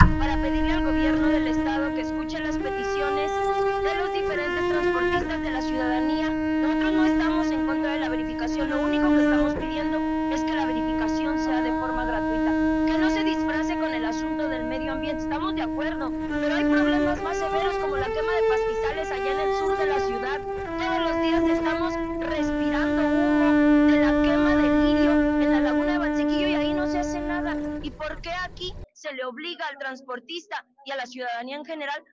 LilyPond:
\new Staff \with { instrumentName = "cello" } { \time 4/4 \tempo 4 = 69 dis'2. g'4~ | g'4 f'4 dis'2~ | dis'2 d'4 dis'4~ | dis'1~ |
dis'2~ dis'8. d'4 g'16~ | g'8. a'4 g'2 e'16~ | e'4.~ e'16 d'2~ d'16~ | d'1 | }